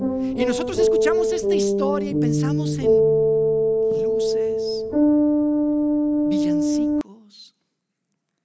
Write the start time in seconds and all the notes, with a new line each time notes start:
0.00 C4
0.37 B3
0.75 A3
1.42 G3
2.10 D3
2.82 A3
4.92 D4